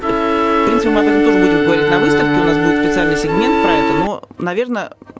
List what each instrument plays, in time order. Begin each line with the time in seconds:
0.00 cello C#4, clarinet E4, violin A4, oboe E5
0.81 clarinet D4, cello D4, oboe F#5
1.65 cello D3
2.44 cello D4
3.25 cello C#4, clarinet E4, oboe A5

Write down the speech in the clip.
принципе, мы об этом тоже будем говорить на выставке. У нас будет специальный сегмент про это, но, наверное,